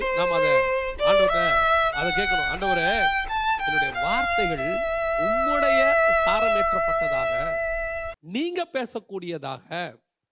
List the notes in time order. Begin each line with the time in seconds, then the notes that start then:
0.00 C5
0.99 D5
1.29 E5
1.92 F#5
2.61 G5
3.28 A5
3.59 G5
3.94 F5
4.57 E5